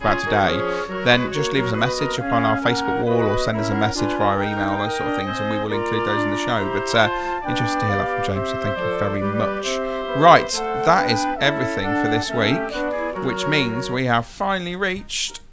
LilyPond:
<<
  \new Staff \with { instrumentName = "flute" } { \time 4/4 \tempo 4 = 137 cis''1 | dis''4 f''4 fis''4 dis''4 | e''8 fis''8 gis''4 g''2 | gis''4 ais''2. |
a''4 g''4 f''4 e''4 | d''2 e''2 | fis''4 g''4 e''4 fis''4 | e''4 d''4 cis''2 | }
  \new Staff \with { instrumentName = "oboe" } { \time 4/4 gis'4 cis'4 ais'8 b'8 cis''8 ais'8 | b'8 ais'8 gis'4 ais'4 b'4 | ais'4 b'8 ais'4. dis''4~ | dis''4 d''2 c''4~ |
c''4 d''2 c''4~ | c''4 b'4 c''2~ | c''4 b'4 a'2~ | a'8 g'8 fis'8 gis'8 ais'2 | }
  \new Staff \with { instrumentName = "clarinet" } { \time 4/4 f'8 fis'8 gis'4 fis'2~ | fis'4 cis'2 fis'4 | e'4 f'4 dis'4 ais'4 | c''4 f'2 g'4 |
f'4 d'4 g'2 | a'4 g'2. | a'4 d'4 e'4 d'4 | cis'4 d'8 e'8 fis'2 | }
  \new Staff \with { instrumentName = "bassoon" } { \time 4/4 cis8 dis8 f4 fis8 gis8 ais8 fis8 | b4 cis'4 ais4 b4 | cis'4 d'4 dis'4. d'8 | c'4 ais4 d'4 e'4 |
f'4 b2 c'4 | f4 g4 c'4 b4 | a4 b4 cis'4 d'4 | a4 b4 fis2 | }
>>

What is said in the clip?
about today, then just leave us a message up on our Facebook wall or send us a message via email, those sort of things, and we will include those in the show. But uh, interested to hear that from James, so thank you very much. Right, that is everything for this week, which means we have finally reached